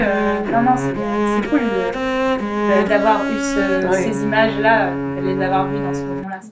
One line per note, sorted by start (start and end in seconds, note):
0.00 0.45 G#3
0.51 0.95 C#3
0.95 1.43 G#3
1.45 1.93 A#3
1.93 2.39 C4
2.39 2.87 G#3
2.87 3.83 C#4
3.83 6.23 C#3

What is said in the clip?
Euh, non, non, c'est c'est cool d'avoir eu ce- ces images-là, de les avoir vues dans ce moment-là.